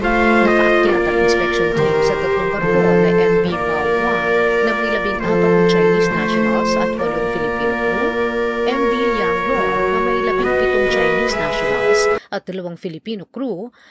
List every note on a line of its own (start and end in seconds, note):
0.00 0.87 A3
0.00 1.74 F4
0.00 0.85 C5
0.00 0.46 F5
0.46 0.87 D#5
0.85 1.76 A#3
0.85 2.59 A#4
0.85 1.74 D5
1.74 2.61 D#3
1.74 2.61 G4
1.74 3.51 C5
2.61 3.48 F3
2.61 9.56 F4
2.61 3.48 A4
3.48 5.23 A#3
3.48 5.22 A#4
3.48 5.19 D5
5.19 6.10 F3
5.19 6.11 A4
5.19 6.93 C5
6.10 6.97 A3
6.10 6.98 C5
6.97 9.54 A#3
6.97 10.43 A#4
6.97 8.70 D5
8.70 10.43 C#5
9.54 10.41 F#3
9.54 11.31 F#4
10.43 10.87 B3
10.43 12.17 B4
10.43 11.30 D#5
10.88 11.29 A#3
11.29 12.16 G#3
11.29 12.18 G#4
11.29 12.18 E5